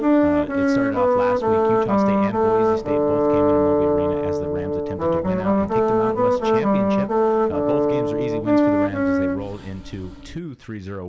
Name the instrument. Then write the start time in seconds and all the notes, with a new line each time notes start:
bassoon
0.00 D4
0.47 C#4
0.93 B3
1.40 A3
1.87 G3
2.31 A3
2.84 D3
4.98 E3
5.23 F#3
5.43 G3
5.68 A3
6.14 B3
6.40 A3
6.61 G3
7.07 A3
7.49 D3
8.44 D4
8.92 C#4